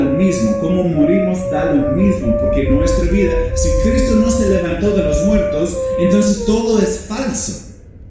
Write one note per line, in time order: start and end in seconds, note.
0.00 0.88 C#5
0.92 1.35 D#5
1.36 1.78 C#5
1.78 1.98 D5
1.98 2.20 C5
2.20 2.64 D5
2.64 3.08 C5
3.08 3.49 B4
3.49 4.81 C5
4.84 5.71 D5
5.71 6.36 C5
6.36 6.58 A#4
6.58 7.02 A4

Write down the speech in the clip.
lo mismo, como morimos da lo mismo, porque nuestra vida, si Cristo no se levantó de los muertos, entonces todo es falso.